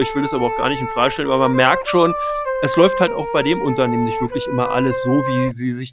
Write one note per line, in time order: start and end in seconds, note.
0.00 1.20 A4
1.23 1.53 A#4
1.53 1.83 C5
1.85 2.45 D5
2.45 3.06 C5
3.06 3.67 A#4
3.67 4.28 A4
4.30 4.89 B4
4.89 5.50 C5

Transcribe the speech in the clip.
Ich will es aber auch gar nicht in Frage stellen, aber man merkt schon, es läuft halt auch bei dem Unternehmen nicht wirklich immer alles so, wie sie sich